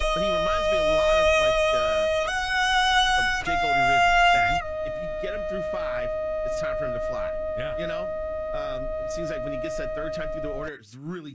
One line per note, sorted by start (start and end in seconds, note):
0.00 2.27 D#5
2.27 3.42 F#5
3.45 4.60 F5
4.60 10.66 D#5